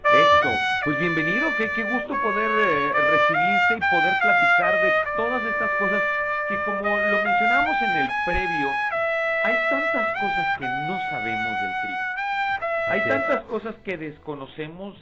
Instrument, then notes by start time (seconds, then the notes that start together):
trumpet
0.03 D5
0.42 F#5
0.82 D5
2.11 C#5
2.93 D5
3.33 F5
3.80 G5
4.21 F5
4.62 D#5
5.05 D5
6.83 D#5
7.25 F5
7.66 G5
8.08 G#5
8.91 E5
10.15 G5
10.61 F#5
12.16 G5
12.60 E5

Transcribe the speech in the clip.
Eso, pues bienvenido, qué, qué gusto poder eh, recibirte y poder platicar de todas estas cosas que como lo mencionamos en el previo, hay tantas cosas que no sabemos del CRIT. Hay tantas cosas que desconocemos,